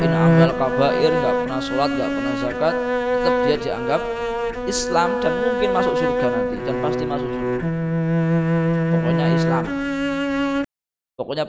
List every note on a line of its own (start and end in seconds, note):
0.00 0.49 E3
0.49 1.48 B3
1.48 2.50 C#4
2.51 3.53 B3
3.55 4.53 A#3
4.53 6.57 B3
6.57 7.59 B2
7.61 9.64 E3
9.66 10.65 C#4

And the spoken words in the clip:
in amal kabair nggak pernah sholat nggak pernah zakat tetap dia dianggap Islam dan mungkin masuk surga nanti dan pasti masuk surga. Pokoknya Islam pokoknya